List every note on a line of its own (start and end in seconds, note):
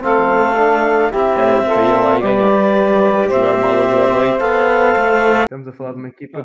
0.00 1.13 A3
0.00 0.55 C4
0.00 1.09 A4
0.00 1.12 F5
0.56 1.10 D4
1.09 2.21 C4
1.09 1.65 E4
1.09 1.64 G4
1.09 2.19 E5
1.66 2.21 F4
1.66 2.20 A4
2.19 3.30 G3
2.19 4.39 G4
2.19 3.28 B4
2.19 3.28 D5
3.28 4.39 C4
3.28 5.46 C5
3.28 4.39 E5
4.39 4.95 B3
4.39 5.47 A4
4.39 5.47 F5
4.96 5.47 A3